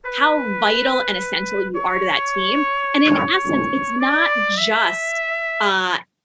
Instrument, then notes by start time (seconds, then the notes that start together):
trumpet
0.04 B4
1.73 C#5
4.00 D5
4.56 E5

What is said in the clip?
how vital and essential you are to that team. And in essence, it's not just uh,